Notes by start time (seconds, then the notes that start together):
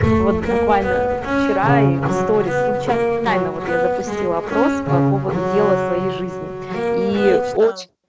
0.01 A3
0.44 A#3
0.82 B3
1.24 C#4
1.63 C#3
2.07 F#3
2.46 B3
2.90 A#3
3.24 F#3
3.67 B3
4.07 G#3
4.50 C#4
4.86 C#3
5.32 F#3
6.74 A#3
7.16 B3